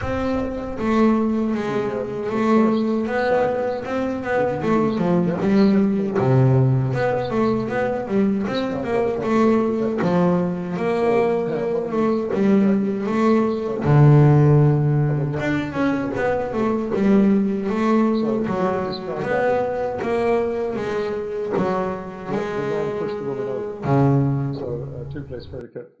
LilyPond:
\new Staff \with { instrumentName = "double bass" } { \time 4/4 \tempo 4 = 78 c'4 a4 gis4 a4 | b4 c'8 b8 a8 f8 g4 | c4 b8 a8 b8 g8 c'8 ais8 | a4 f4 ais4. a8 |
g4 a4 d2 | d'8 cis'8 b8 a8 g4 a4 | fis4 b4 ais4 gis4 | fis4 gis2 cis4 | }